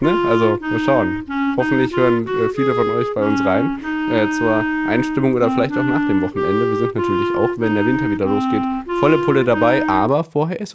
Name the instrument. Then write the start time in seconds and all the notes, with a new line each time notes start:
clarinet
0.01 F4
0.59 D#4
1.27 C#4
1.57 D#4
1.89 F4
2.23 F#4
2.53 G#4
3.16 C#4
3.80 D#4
5.37 C4
5.68 D4
6.33 G4
6.94 F4
7.57 D#4
8.21 C4
8.85 F4
9.49 D#4